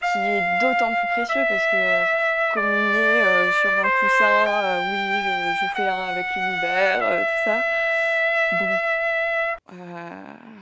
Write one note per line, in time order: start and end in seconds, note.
0.01 1.28 F5
1.28 2.56 E5
2.56 3.83 D5
3.83 4.45 C5
4.45 5.73 G5
5.74 7.01 F#5
7.01 9.56 E5